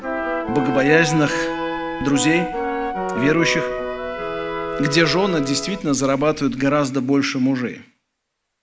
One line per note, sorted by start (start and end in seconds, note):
0.00 0.21 C4
0.00 0.84 E4
0.00 0.44 G4
0.00 0.44 E5
0.22 0.42 B3
0.42 0.84 A3
0.42 0.84 C5
0.42 1.28 F#5
0.84 1.25 B3
0.84 1.25 D#4
0.84 2.50 B4
1.25 2.07 E3
1.25 2.08 E4
1.25 2.11 G#5
2.07 2.49 B3
2.07 2.51 D#4
2.07 3.14 F#5
2.51 2.93 A#3
2.51 2.93 C#4
2.51 2.93 C#5
2.93 3.36 F#3
2.93 4.14 F#4
2.93 3.35 A#4
3.14 3.35 E5
3.35 3.75 B3
3.35 5.85 B4
3.35 3.97 D#5
3.75 4.17 B2
3.97 5.84 E5
4.14 5.84 E3
4.14 5.81 G#4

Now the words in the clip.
богобоязненных друзей, верующих, где жены действительно зарабатывают гораздо больше мужей.